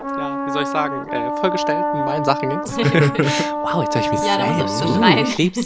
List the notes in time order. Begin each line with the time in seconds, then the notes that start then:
0.00 C#4
1.06 D4
2.69 C#4
3.20 D4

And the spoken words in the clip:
ja, wie soll ich sagen, äh, vollgestellt mit meinen Sachen jetzt. wow, jetzt höre ich mich Ja, da muss selbst. ich so schreien. ich lieb's.